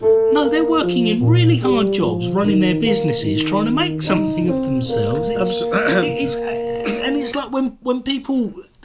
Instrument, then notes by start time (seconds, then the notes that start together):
tuba
0.01 A3
0.41 A#3
0.81 F3
1.20 A#2
1.63 G3
2.01 F3
2.43 D#3
2.85 A#3
3.21 D#3
4.06 D#4
4.47 C4
4.89 A#3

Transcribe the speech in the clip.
no, they're working in really hard jobs, running their businesses, trying to make something of themselves. It's, it's and it's like when when people